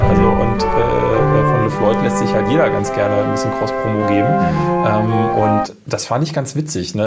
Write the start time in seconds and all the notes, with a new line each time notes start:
0.00 G3 G4 B4 D5
0.56 F#3 A4
0.86 B4
1.11 D3 G4 C5
1.41 F#4
1.68 G3 G4 B4
2.83 C4 C5 E5
3.97 G#3 C4 F5
4.25 G3
4.49 F3 F4 G#5
5.06 A#3 C#5 G5
5.35 C4 D#4 D#5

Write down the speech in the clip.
Also und äh, äh, von LeFloid lässt sich halt jeder ganz gerne ein bisschen Cross-Promo geben. Ähm, und das fand ich ganz witzig, ne?